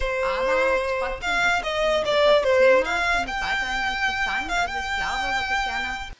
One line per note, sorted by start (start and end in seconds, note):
0.00 1.20 C5
1.21 1.62 F5
1.63 2.04 D#5
2.05 2.43 D5
2.43 2.84 C5
2.84 3.25 F5
3.27 4.48 G5
4.48 4.67 F5
4.67 6.09 G5